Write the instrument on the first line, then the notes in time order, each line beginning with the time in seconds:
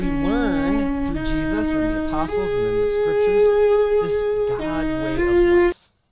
viola
0.00 C#4
1.14 D#4
2.28 G#4
4.59 D#4
5.17 F4